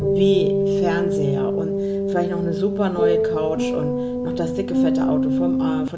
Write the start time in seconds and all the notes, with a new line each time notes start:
0.00 G3
2.96 A3
3.53 B3
4.72 C4